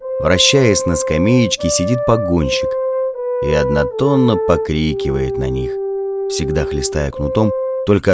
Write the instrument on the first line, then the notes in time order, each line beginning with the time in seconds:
horn
0.00 C5
1.58 D5
2.38 C5
3.14 B4
3.90 A4
4.72 G4
7.12 C5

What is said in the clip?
вращаясь на скамеечке, сидит погонщик и однотонно покрикивает на них, всегда хлестая кнутом только